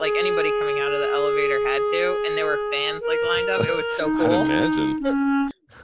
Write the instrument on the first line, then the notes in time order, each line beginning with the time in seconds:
clarinet
0.00 G#4
3.00 A#4
4.00 D#4
4.99 C#4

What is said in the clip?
Like anybody coming out of the elevator had to and there were fans like lined up. It was so cool. imagine.